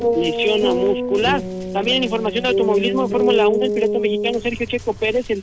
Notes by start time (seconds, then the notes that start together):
0.00 A#3
0.60 B3
1.25 F#3
2.47 G3
3.10 G#3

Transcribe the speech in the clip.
lesión muscular. También en información de automovilismo en Fórmula 1, el piloto mexicano Sergio Checo Pérez el